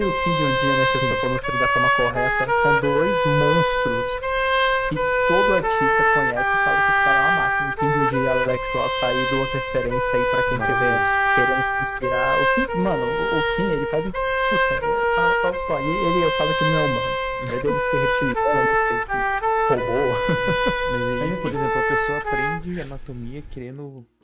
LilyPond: \new Staff \with { instrumentName = "oboe" } { \time 4/4 \tempo 4 = 85 c''2 cis''4 gis'8 ais'8 | b'2 c''4 b'4 | a'4 g'2 a'8 b'8 | c''2 b'4 g'4~ |
g'4 c''4 ais'2 | c''4 ais'4 c''2~ | c''4 b'4 a'4 g'8 a'8 | b'2~ b'8 a'4 gis'8 | }